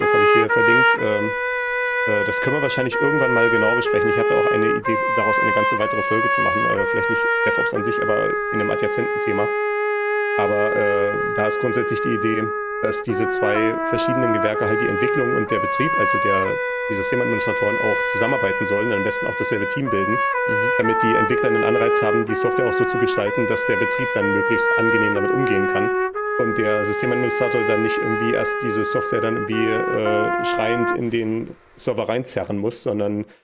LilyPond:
\new Staff \with { instrumentName = "trumpet" } { \time 4/4 \tempo 4 = 62 gis'8 ais'8 b'2 ais'4 | gis'4 c''4 cis''4 ais'4 | gis'1~ | gis'4. fis'8 e'4 gis'4 |
cis''4 b'2.~ | b'8 cis''8 b'8 a'8 gis'4 fis'4 | b'4 ais'4 fis'4 gis'4~ | gis'2~ gis'8 fis'8 f'4 | }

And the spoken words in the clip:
Das habe ich hier verlinkt. Ähm, äh, das können wir wahrscheinlich irgendwann mal genau besprechen. Ich habe da auch eine Idee, daraus eine ganze weitere Folge zu machen. Äh, vielleicht nicht DevOps an sich, aber in einem adjazenten Thema. Aber äh, da ist grundsätzlich die Idee, dass diese zwei verschiedenen Gewerke halt die Entwicklung und der Betrieb, also der, die Systemadministratoren auch zusammenarbeiten sollen und am besten auch dasselbe Team bilden, mhm. damit die Entwickler einen Anreiz haben, die Software auch so zu gestalten, dass der Betrieb dann möglichst angenehm damit umgehen kann und der Systemadministrator dann nicht irgendwie erst diese Software dann irgendwie äh, schreiend in den Server reinzerren muss, sondern